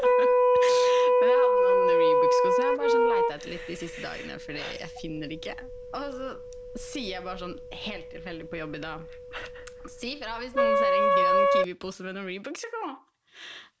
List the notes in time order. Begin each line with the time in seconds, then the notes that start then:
0.00 B4
2.78 A#4
3.31 B4
10.54 C#5